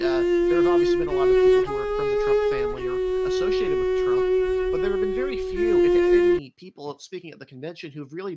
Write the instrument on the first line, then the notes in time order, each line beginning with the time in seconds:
viola
0.00 F4
1.08 F#4
1.65 G#4
2.78 F#4
5.55 F4